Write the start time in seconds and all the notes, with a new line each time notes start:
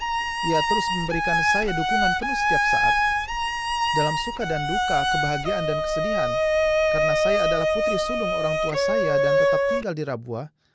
0.00 A#5
1.10 G#5
1.67 F#5
2.22 G#5
3.28 A#5
4.41 F#5
5.44 D#5
8.73 C#5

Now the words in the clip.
ia terus memberikan saya dukungan penuh setiap saat. Dalam suka dan duka, kebahagiaan dan kesedihan, karena saya adalah putri sulung orang tua saya dan tetap tinggal di Rabuah,